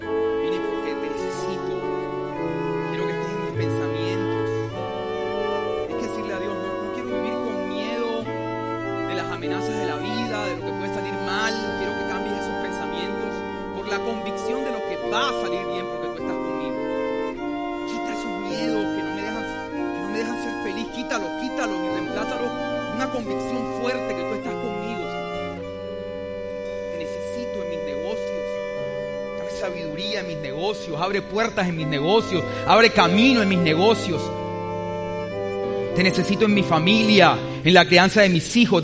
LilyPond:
<<
  \new Staff \with { instrumentName = "violin" } { \time 4/4 \tempo 4 = 51 a'2 b'4 a'4 | d''4 cis''4 d''4 e''4 | fis''4 g''2~ g''8. d''16~ | d''4.~ d''16 c''4 f''4 g''16~ |
g''8. gis''4 g''2 dis''16~ | dis''8. f''4 d''2~ d''16~ | d''2. e''4 | f''8 e''8 d''2 c''4 | }
  \new Staff \with { instrumentName = "violin" } { \time 4/4 e'4 fis'4 gis'4 e'4 | a'4 fis'2 e'4 | a'8 b'16 c''16 ais'2.~ | ais'4.~ ais'16 g'8 a'8 ais'4~ ais'16~ |
ais'2~ ais'16 c''8 d''4 c''16~ | c''4~ c''16 d''8 b'2~ b'16~ | b'2. c''4~ | c''2 b'4 g'4 | }
  \new Staff \with { instrumentName = "saxophone" } { \time 4/4 cis'4. d'4 e'8 cis'4 | fis'4 e'4 d'4 a'8 g'8 | fis'4 d'2~ d'8. g'16~ | g'8. f'4 dis'4 f'4 dis'16~ |
dis'8. f'4 dis'4 d'4 g'16~ | g'8. gis'4 g'2~ g'16~ | g'1 | c'4 a'4 g'8 f'8 e'4 | }
  \new Staff \with { instrumentName = "tuba" } { \time 4/4 a8 gis8 fis4 e4 a,4 | fis8 gis8 ais4 b4 cis'4 | d'4 g2.~ | g16 a8 ais4 c'4 d'4 dis'16~ |
dis'8. d'4 dis'4 b4 c'16~ | c'8. f4 g2~ g16~ | g2. c'8 b8 | a8 g8 f4 g4 c4 | }
>>